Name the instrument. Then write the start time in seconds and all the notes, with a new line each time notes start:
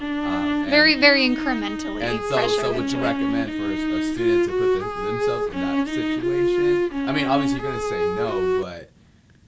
viola
0.00 D4
0.67 D#4
2.06 G#4
2.75 C#4
3.47 D#4
4.16 F4
4.48 F#4
4.80 G#4
5.52 C#4
5.86 D#4
6.21 F4
6.90 C#4
7.58 G#4
8.28 F#4